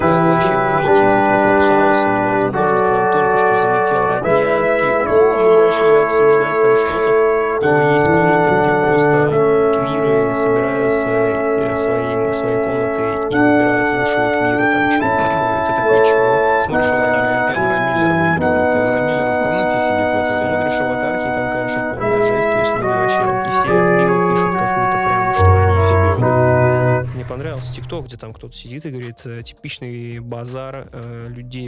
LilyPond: <<
  \new Staff \with { instrumentName = "trumpet" } { \time 4/4 \tempo 4 = 71 b'2. d''4~ | d''4 e''4 cis''2~ | cis''4 fis''2 e''4~ | e''2.~ e''8. fis''16~ |
fis''4~ fis''16 g''8 a''2 fis''16~ | fis''8. gis''4 fis''2~ fis''16~ | fis''2 e''4 dis''8 cis''8 | d''8 cis''2~ cis''8 b'4 | }
  \new Staff \with { instrumentName = "horn" } { \time 4/4 g'2. a'4~ | a'4 b'4 a'2~ | a'1~ | a'1~ |
a'2~ a'8. cis''4 b'16~ | b'1~ | b'1~ | b'2 ais'4 fis'4 | }
  \new Staff \with { instrumentName = "trombone" } { \time 4/4 e'4 d'2 fis'4~ | fis'4 e'2.~ | e'4 d'2 cis'4~ | cis'2.~ cis'8. d'16~ |
d'4.~ d'16 e'2 dis'16~ | dis'8. e'4 dis'2~ dis'16~ | dis'2 e'4 fis'4 | gis'4 fis'4. e'8 dis'4 | }
  \new Staff \with { instrumentName = "tuba" } { \time 4/4 e8 fis8 g2 fis4~ | fis4 gis4 a2~ | a4 d8 e8 fis8 d8 a4~ | a2.~ a8. d'16~ |
d'4.~ d'16 cis'4 a4 b16~ | b8. fis8 e8 b2~ b16~ | b2 gis4 fis4 | f4 fis4 fis,4 b,4 | }
>>